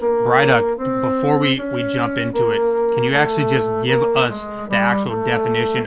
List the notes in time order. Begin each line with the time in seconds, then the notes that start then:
0.00 A#3
0.77 C4
1.57 C#4
2.33 A#3
3.12 A3
3.86 A#3
4.29 G#3
4.68 G3
5.08 A3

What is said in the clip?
Bryduck, before we we jump into it, can you actually just give us the actual definition